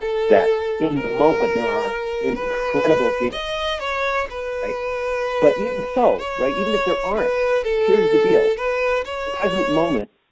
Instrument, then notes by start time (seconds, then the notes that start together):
violin
0.00 A4
0.95 A#4
2.34 B4
3.32 D#5
3.79 C#5
4.29 B4
6.19 C#5
7.16 B4
7.64 A4
8.56 B4
9.04 C#5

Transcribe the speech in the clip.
That in the moment there are incredible gifts, right? But even so, right? Even if there aren't, here's the deal: the present moment